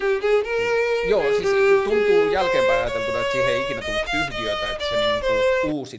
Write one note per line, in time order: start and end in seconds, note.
0.00 0.21 G4
0.21 0.44 G#4
0.44 1.15 A#4
1.19 1.43 G#4
1.43 1.89 G4
1.89 2.37 G#4
2.38 2.86 C5
2.86 3.81 C#5
3.81 4.05 D#5
4.06 4.30 F5
4.31 4.78 D#5
4.79 5.21 D5
5.21 5.69 C5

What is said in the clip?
niin. Joo, siis tuntuu jälkeenpäin ajateltuna, että siihen ei ikinä tullut tyhjiötä, että se niinku uusi